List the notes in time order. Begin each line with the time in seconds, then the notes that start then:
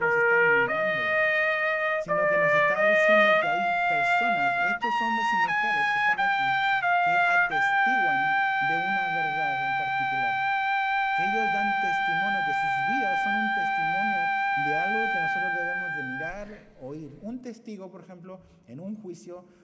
0.00 A#4
0.67 D#5
2.08 D5
2.75 D#5
3.42 F5
4.81 A#5
5.47 G#5
6.17 G5
6.82 F5
7.50 G5